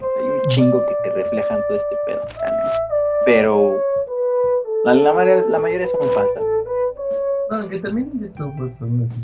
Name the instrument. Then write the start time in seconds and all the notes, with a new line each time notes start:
horn
0.00 C5
0.57 D5
2.35 E5
2.90 D5
3.49 C#5
4.07 B4
4.64 A4
5.80 B4
6.37 A4
6.66 B4
6.96 C#5